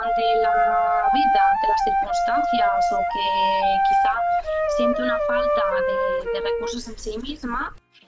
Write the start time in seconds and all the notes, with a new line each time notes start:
0.00 F5
1.02 G5
1.54 A5
1.79 G5
2.07 F5
3.09 A#5
3.61 G5
4.15 F5
4.44 D#5
4.68 D5
4.93 D#5
5.19 D5
5.70 C5
6.24 A#4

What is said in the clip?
ante la vida, ante las circunstancias o que quizá siente una falta de, recursos en sí misma,